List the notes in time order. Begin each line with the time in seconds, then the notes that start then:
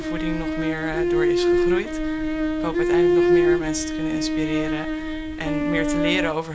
0.00 D#4
0.93 F4
1.85 D#4
2.74 F4
3.61 D#4
5.43 D4